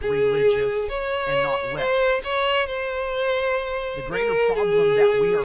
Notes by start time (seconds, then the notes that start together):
0.01 G#4
0.88 C#5
1.77 C5
2.24 C#5
2.66 C5
4.11 A#4
4.55 G#4